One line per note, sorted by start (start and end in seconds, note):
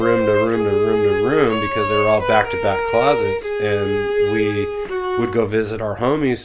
0.00 0.49 C5
0.52 1.49 G#4
1.49 2.19 C#5
2.19 2.43 B4
2.43 3.41 A#4
3.41 4.88 G#4
4.89 5.38 F#4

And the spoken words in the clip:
room to room to room to room because they were all back to back closets. And we would go visit our homies